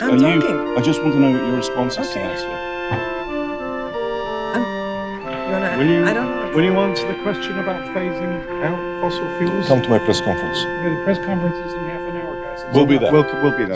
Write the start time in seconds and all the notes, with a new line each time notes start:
0.00 D4 F4 A4 F5
0.65 A#4 A#5
1.29 E4 G4 C5
1.97 F4 A5
2.94 E4
3.26 D4 D5
3.57 C4
3.92 A#3 G4 A#5
4.24 A3
4.56 G3
5.19 C4 E5 A5
5.85 D4 F4 D5
6.17 C4
6.52 A#3 G5
7.18 C4 C5
7.84 E4
8.45 F3 F4 A5
12.38 F4
13.04 E4 G4 G5